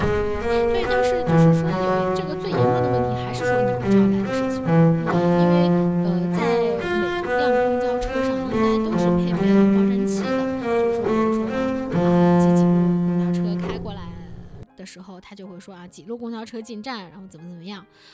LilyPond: \new Staff \with { instrumentName = "double bass" } { \time 4/4 \tempo 4 = 141 gis4 ais4 b4 e4 | fis2 b,2 | b4 g4 c'4 e4 | f2. ais4 |
f'4 b2 c'4 | a4 f4 g2 | c'4 ais4 a4 c'4 | f1 | }